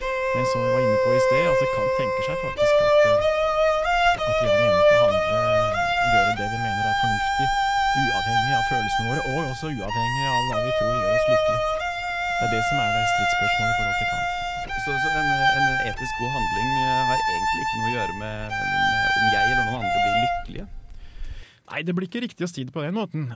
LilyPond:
\new Staff \with { instrumentName = "violin" } { \time 4/4 \tempo 4 = 94 c''1 | d''4 dis''4 f''8 dis''8 d''4 | dis''4 f''4 g''2~ | g''2.~ g''8 ais''8~ |
ais''8 dis''2 f''4.~ | f''2. g''4~ | g''4 a''2.~ | a''4 g''2 f''4 | }